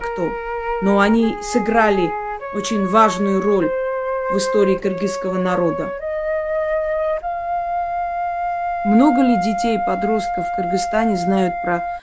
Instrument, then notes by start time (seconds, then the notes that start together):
flute
0.00 A#4
1.18 G#4
2.39 C#5
3.60 C5
4.81 C#5
5.99 D#5
7.21 F5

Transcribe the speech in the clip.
кто. Но они сыграли очень важную роль в истории кыргызского народа. Много ли детей и подростков в Кыргызстане знают про